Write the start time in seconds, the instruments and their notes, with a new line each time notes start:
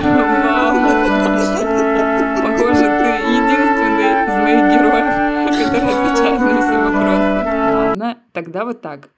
0.00 clarinet D4, bassoon D4, oboe A4, flute F#5
0.28 bassoon C#4
0.53 bassoon B3, oboe B4
0.81 bassoon A3
1.06 bassoon G3, flute E5
1.60 bassoon A3, clarinet C#4, oboe A4
2.65 bassoon D4, clarinet D4, flute F#5
3.18 bassoon C#4, clarinet E4, flute A5
3.47 clarinet D4
3.73 clarinet E4
4.01 flute G5
4.25 bassoon D4, clarinet D4, flute F#5
5.03 flute G5
5.33 flute F#5
5.59 bassoon C#4
5.82 bassoon B3, clarinet C#4, oboe C#5
6.12 bassoon A#3
6.37 bassoon B3, clarinet D4, oboe F#4
6.66 bassoon A3
6.91 bassoon G3, oboe B4, flute E5
7.43 bassoon A3, clarinet C#4, oboe A4
7.72 oboe E4